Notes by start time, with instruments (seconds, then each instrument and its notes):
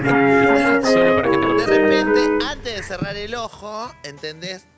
0.00 tuba C#3, clarinet C#4, horn G#4, trumpet F5
0.43 tuba C#4
0.64 horn A#4
0.82 tuba C4, clarinet G#4, horn C5, trumpet D#5
1.22 tuba A#3, clarinet E4, horn G4, trumpet C#5
1.44 tuba G#3, horn G#4
1.65 tuba G3, clarinet D#4, horn A#4, trumpet D#5
2.05 tuba G#3, horn G#4, trumpet B4